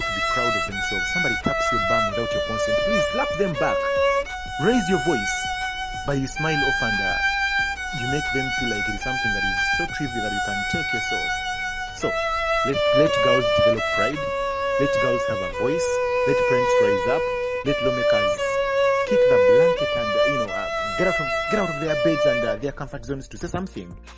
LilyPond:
\new Staff \with { instrumentName = "violin" } { \time 4/4 \tempo 4 = 85 e''4 fis''4 e''4 d''4~ | d''4 cis''4 fis''2~ | fis''4 g''2 fis''4~ | fis''8. g''4~ g''16 fis''2~ |
fis''4 e''4 d''8 cis''8 d''8 e''8 | cis''2 b'2~ | b'4 d''4 cis''4 b'4 | d''4 e''2 d''4 | }